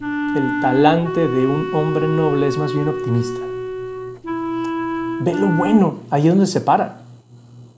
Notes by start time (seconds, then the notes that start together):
0.00 D4
1.01 F#4
4.23 E4
5.29 D4